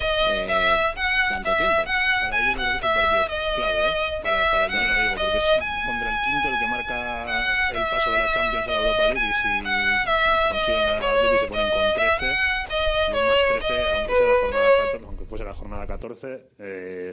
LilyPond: \new Staff \with { instrumentName = "violin" } { \time 4/4 \tempo 4 = 128 dis''4 e''4 fis''4 e''4 | fis''4 gis''8 fis''8 e''4 dis''4~ | dis''4 e''4 fis''4 dis''4 | gis''2.~ gis''8 fis''8~ |
fis''8 e''2 dis''4 gis''8~ | gis''8 fis''4 e''4 dis''4 cis''8~ | cis''8 dis''4 e''8 fis''4 dis''4 | cis''4 dis''4 b'4 cis''4 | }